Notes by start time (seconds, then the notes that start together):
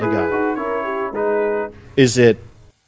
0.00 E4 G#4 B4
0.30 D#4 F#4
0.55 C#4 E4 A#4 C#5
0.83 G4
1.11 G#3 D#4 G#4 B4